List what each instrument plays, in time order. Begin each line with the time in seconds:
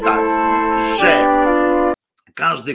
0.00 bassoon A3, clarinet E4, flute A4, trumpet C5
0.97 bassoon B3, clarinet D4, flute G4, trumpet D5
1.45 flute F4